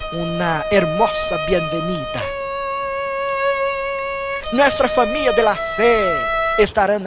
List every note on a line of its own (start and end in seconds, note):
0.00 2.20 D#5
2.20 4.42 C#5
4.43 5.54 D#5
5.55 6.66 E5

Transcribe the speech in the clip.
uma hermosa bem-vinda. Nuestra familia de la fe estarán